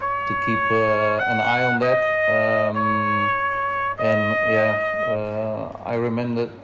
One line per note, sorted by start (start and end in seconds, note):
0.00 1.18 C#5
1.18 1.80 F#5
1.81 2.74 D#5
2.74 3.97 C#5
3.97 5.21 D#5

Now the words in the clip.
to keep uh, an eye on that. Um, and yeah, uh, I remember